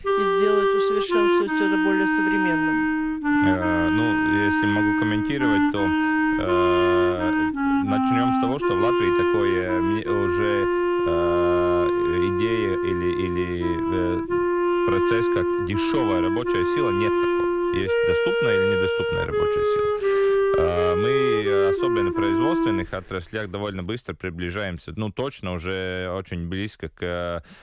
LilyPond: \new Staff \with { instrumentName = "clarinet" } { \time 4/4 \tempo 4 = 84 g'4. f'8 dis'2~ | dis'8 d'8 dis'2~ dis'8 d'8 | dis'4 f'4 dis'8 cis'8 c'4 | f'4. e'8 f'2~ |
f'2. e'4 | f'2 e'4 f'4~ | f'4 ais'2 gis'4 | g'4 gis'4 g'8 f'8 e'4 | }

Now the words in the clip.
и сделать, усовершенствовать это более современным? Э, ну, если могу комментировать, то начнем с того, что в Латвии такое уже э, идея или, или э, процесс, как дешевая рабочая сила, нет такого. Есть доступная или недоступная рабочая сила. А, мы, особенно в производственных отраслях, довольно быстро приближаемся, ну, точно уже очень близко к